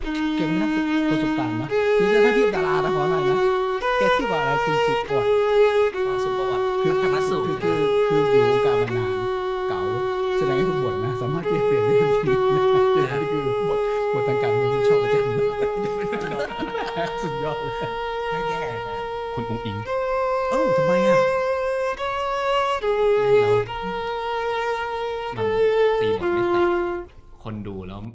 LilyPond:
\new Staff \with { instrumentName = "violin" } { \time 4/4 \tempo 4 = 71 dis'2 gis'4 fis'4~ | fis'8 b'8 ais'4 gis'4 fis'4~ | fis'4 gis'4. fis'4.~ | fis'4. gis'4 fis'4 gis'8~ |
gis'2.~ gis'8 ais'8~ | ais'2.~ ais'8 c''8~ | c''2 cis''4 gis'4 | ais'2 a'4 f'4 | }